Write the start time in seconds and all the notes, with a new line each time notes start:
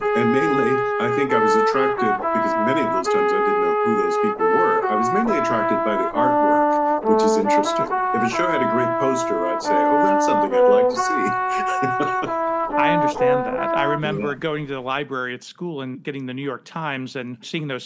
0.00 G#4
1.29 A4
1.74 G#4
1.97 F#4
2.22 E4
3.05 G#4
4.39 A4
4.82 F#4
5.27 E4
6.14 D4
7.03 A3
7.44 D4
7.64 E4
7.90 F#4
8.32 E4
9.64 D4
10.49 B3
10.96 F#4
12.26 E4
12.70 D4
13.17 B3
13.57 E4